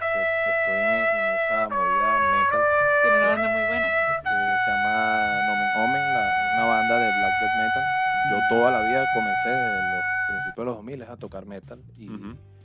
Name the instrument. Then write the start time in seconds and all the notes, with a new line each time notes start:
trumpet
0.00 E5
1.70 C#5
2.50 D5
3.36 E5
4.24 F#5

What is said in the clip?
este, estoy en, en esa movida metal. Tiene una Sí. banda muy buena. se llama Nomen Omen, la- una banda de black death metal. Yo toda la vida comencé desde los principios de los 2000 a tocar metal y,